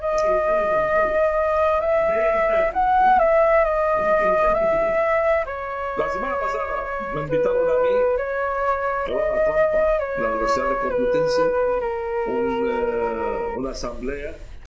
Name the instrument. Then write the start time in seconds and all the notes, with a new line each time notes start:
flute
0.00 D#5
1.80 E5
2.73 F#5
3.19 E5
3.64 D#5
4.54 E5
5.45 C#5
7.29 B4
8.17 C#5
9.09 D#5
9.99 C#5
10.90 B4
11.80 A#4